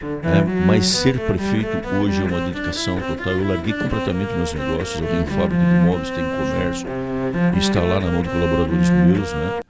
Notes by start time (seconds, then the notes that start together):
0.01 D3
0.23 E3
0.46 F#3
0.92 B3
1.16 A3
1.38 G3
1.61 A3
1.83 B3
2.06 G3
2.29 C4
2.53 D4
2.75 E4
3.00 C4
3.18 F4
3.41 E4
3.67 D4
3.90 C4
4.10 A#3
4.57 C4
4.81 A#3
5.02 A3
5.29 G3
5.50 F3
5.92 C4
6.87 C3
7.33 F3
7.53 G3
7.78 A3
8.01 A#3
8.24 C4
8.69 F3
9.17 A#3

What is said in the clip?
É, mas ser prefeito hoje é uma dedicação total. Eu larguei completamente meus negócios. Eu tenho uhum. fábrica de imóveis, tenho comércio. E está lá na mão de colaboradores meus, né?